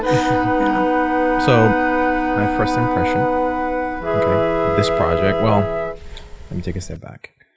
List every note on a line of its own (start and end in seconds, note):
0.00 4.00 B3
0.00 3.99 D#4
0.00 5.94 B4
0.00 4.02 F#5
4.00 5.94 E3
4.00 5.95 G#4
4.00 5.96 E5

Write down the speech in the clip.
yeah. So, my first impression, okay, of this project. Well, let me take a step back.